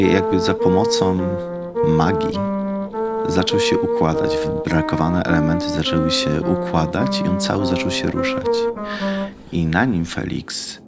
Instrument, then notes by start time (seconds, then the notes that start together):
bassoon
0.00 A3
0.57 A#3
1.15 F3
1.73 A#3
2.02 A3
2.32 G3
2.91 A3
3.48 A#3
4.10 D#3
4.66 D#4
5.24 D4
5.84 C4
6.39 F3
6.95 G3
7.55 C3
8.13 C4
8.42 A#3
8.75 G#3
8.99 G3